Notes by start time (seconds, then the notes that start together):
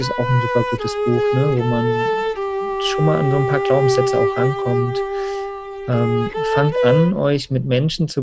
0.00 B4
0.78 G#4
1.58 A4
2.35 G4
5.91 G#4
6.33 A4
6.71 B4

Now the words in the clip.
ist auch ein super gutes Buch, ne? Wo man schon mal an so ein paar Glaubenssätze auch rankommt. Ähm, fangt an, euch mit Menschen zu